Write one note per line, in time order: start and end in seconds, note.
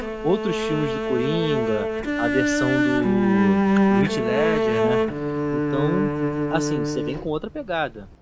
0.00 2.03 A3
2.04 3.03 D4
3.03 4.05 G3
4.07 5.08 A3
5.09 7.12 D3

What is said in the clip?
outros filmes do Coringa, a versão do Rich Ledger, né? Então, assim, você vem com outra pegada.